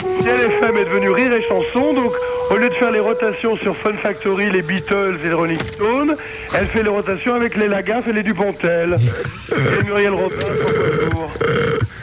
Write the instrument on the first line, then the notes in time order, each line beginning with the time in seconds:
horn
0.02 F#4
0.43 G#4
0.65 A#4
0.86 B4
1.30 A#4
1.72 B4
3.44 A4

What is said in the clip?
Si elle est femme est devenue Rire et Chanson, donc au lieu de faire les rotations sur Fun Factory, les Beatles et les Rolling Stones, elle fait les rotations avec les Lagaffe et les Dupontel. et Muriel Robin.